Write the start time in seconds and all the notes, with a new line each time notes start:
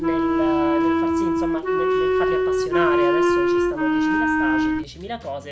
0.00 E4
1.62 F#4
2.69 F4
3.74 D#4